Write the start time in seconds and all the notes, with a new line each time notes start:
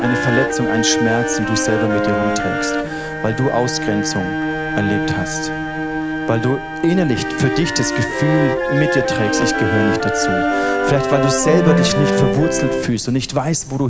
0.00 D4 F4 B4 G#5
0.26 A#4
0.48 D#4 G5
1.21 D4
1.43 C4 C5
1.66 A#3
1.87 G#3 F5
2.39 A#3 D4 A#4
2.84 D#3 D#4 G5
7.13 D#4 G4
7.61 D4 F4 A#5
8.09 E4 G4 C5
8.56 F4 G#5
9.04 C4 D#4 G5
9.28 A#4
9.52 C#4 E4 A4
9.98 D4 F5
10.49 B3 G4
10.93 C4 E5
11.41 F3 A4 D5
11.65 B3
11.79 A3
11.90 G3 B3 G4
12.38 C3 E4 C5